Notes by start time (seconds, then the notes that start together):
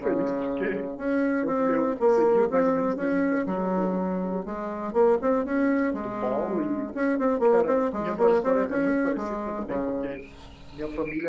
0.00 C#3
0.97 C#4
1.46 C4
1.99 A#3
2.49 C4
2.96 C#4
3.46 F#3
4.45 G#3
4.93 A#3
5.21 C4
5.45 C#4
5.93 G#3
6.94 C#4
7.18 C4
7.39 A#3
7.66 C4
7.92 G#3
8.17 A#3
8.43 C4
8.69 C#4
9.16 G#3
9.68 C#3